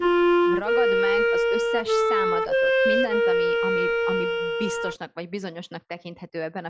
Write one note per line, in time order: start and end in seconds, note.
0.00 0.61 F4
0.64 1.85 A#4
1.85 2.47 A4
2.48 3.08 C5
3.08 4.93 A#4